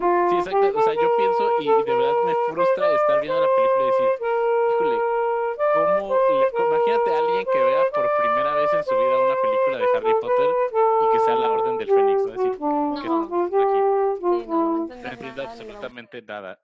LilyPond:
\new Staff \with { instrumentName = "saxophone" } { \time 4/4 \tempo 4 = 129 f'4 g'8 a'8 ais'4. a'8 | ais'4. c''8 d''4 c''4~ | c''4 ais'2. | d''4 c''4 ais'2 |
c''4 d''2 c''4~ | c''4 b'8 a'8 b'4 a'4~ | a'4. g'4 fis'8 d'4 | e'8 f'8 g'4. f'8 e'4 | }